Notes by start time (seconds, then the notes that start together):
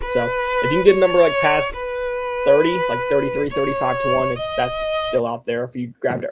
0.01 B4
0.85 C#5
1.73 B4
3.51 C#5
4.36 D#5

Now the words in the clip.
So if you can get a number like past 30, like 33, 35 to 1, if that's still out there, if you grabbed it